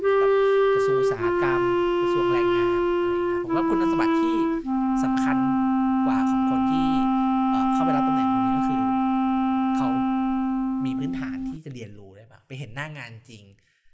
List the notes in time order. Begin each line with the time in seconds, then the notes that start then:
0.00 G4
1.18 F4
3.46 E4
4.62 C4